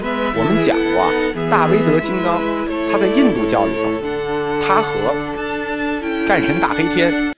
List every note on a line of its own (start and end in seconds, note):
0.00 0.33 G#3
0.00 0.34 B3
0.00 0.34 B4
0.00 0.69 E5
0.34 0.68 E3
0.34 0.99 E4
0.34 0.52 A4
0.53 0.70 G#4
0.69 1.34 B3
0.69 1.34 A4
0.69 1.35 F#5
0.99 1.32 D#4
1.34 2.00 E3
1.34 2.01 B3
1.34 2.01 G#4
1.34 2.67 E5
2.00 2.66 G#3
2.00 4.02 E4
2.00 2.69 B4
2.67 3.33 A3
2.67 7.33 A4
2.67 2.99 C#5
2.99 3.33 D5
3.33 4.00 A2
3.33 4.02 C#5
4.00 5.34 D3
4.00 6.01 D4
4.00 5.36 F#5
5.35 6.01 D4
5.35 6.02 A5
6.01 6.66 C#4
6.01 6.68 E4
6.01 6.69 G5
6.66 7.33 D4
6.66 7.33 F#5